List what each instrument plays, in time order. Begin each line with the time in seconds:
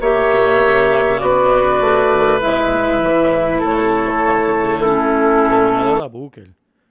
0.00 bassoon A#3, clarinet G4, oboe C#5, flute E5
1.18 bassoon B3, clarinet F#4, oboe B4, flute D5
1.80 bassoon A3
2.41 bassoon G#3, clarinet E4, flute E5
3.02 bassoon E3
3.59 bassoon A3, oboe A4, flute C#5
4.79 clarinet C#4, oboe E4, flute A4